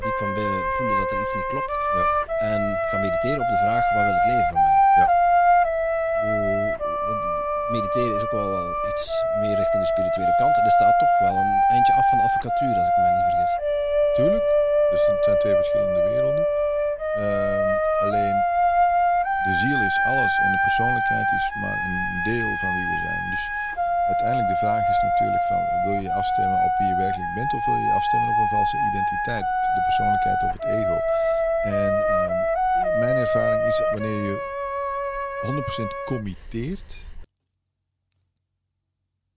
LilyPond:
\new Staff \with { instrumentName = "flute" } { \time 4/4 \tempo 4 = 53 c''4. d''8 e''4 f''4 | g''8 f''8 e''4 d''2 | e''4 f''4 g''4 f''4 | d''2. dis''4 |
f''4 g''2 gis''4~ | gis''4 f''2 fis''4 | gis''2 fis''4 e''4 | dis''8 e''16 fis''16 dis''4 cis''2 | }